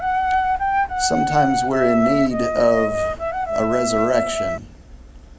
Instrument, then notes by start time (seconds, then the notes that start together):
flute
0.00 F#5
0.58 G5
0.88 F#5
1.71 E5
2.29 D#5
3.18 E5
3.31 F#5
3.45 E5